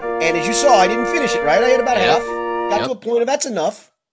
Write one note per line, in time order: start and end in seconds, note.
0.00 2.84 A#3
0.00 1.25 F4
0.00 2.84 D5
0.00 2.23 F5
1.25 2.21 A#4
2.25 2.84 F4
2.25 2.84 A#5